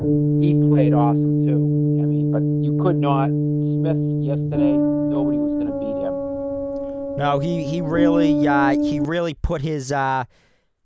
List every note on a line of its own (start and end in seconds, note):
0.00 4.53 D3
4.53 5.65 D4
5.65 7.91 C#4
7.93 9.05 D4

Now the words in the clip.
he played awesome too. I mean, but you could not Smith yesterday. Nobody was going to beat him. No, he he really uh, he really put his uh,